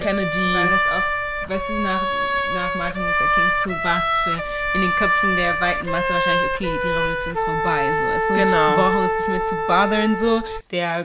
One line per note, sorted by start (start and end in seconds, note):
0.00 1.46 D5
1.49 2.93 C#5
2.93 3.67 D5
3.68 4.37 E5
4.37 5.83 D5
5.85 6.59 C5
6.62 7.34 B4
7.34 10.61 A4